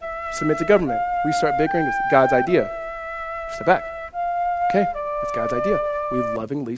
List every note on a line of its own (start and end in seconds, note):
0.00 0.83 E5
0.86 1.65 F5
1.65 2.46 G5
2.46 4.11 E5
4.12 4.94 F5
4.94 6.36 D5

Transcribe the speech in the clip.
submit to government. We start bickering. It's God's idea. Step back. Okay, it's God's idea. We lovingly